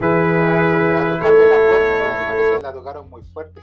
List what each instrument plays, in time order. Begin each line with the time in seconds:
0.00 tuba E3, trombone E4, horn G#4, trumpet B4
1.19 tuba A3, horn A4, trumpet C#5